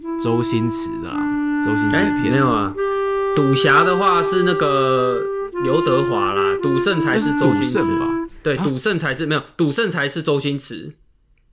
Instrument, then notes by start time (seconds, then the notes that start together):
clarinet
0.00 E4
1.10 D4
2.74 G4
5.52 F4
6.32 G4
6.59 F4
6.87 E4
7.17 D4
7.71 E4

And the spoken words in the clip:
周星驰的啦，周星驰的片没有啊。赌侠的话是那个刘德华啦，赌圣才是周星驰吧？对，赌圣才是没有，赌圣才是周星驰。